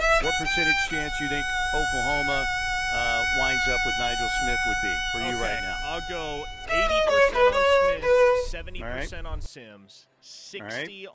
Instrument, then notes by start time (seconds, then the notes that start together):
violin
0.00 E5
0.23 F#5
0.44 G5
0.89 F#5
6.68 E5
6.88 D#5
7.08 C#5
7.34 B4
7.52 C#5
8.02 B4